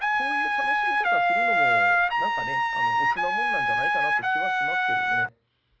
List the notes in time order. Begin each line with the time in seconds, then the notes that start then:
0.00 G#5
1.04 F5
2.10 A#5
3.16 G#5
4.22 F#5